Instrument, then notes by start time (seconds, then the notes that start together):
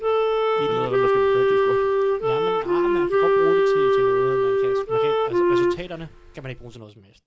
clarinet
0.00 A4
0.90 G4
2.20 A4
2.65 F4
3.08 G4
4.86 A4
5.30 F4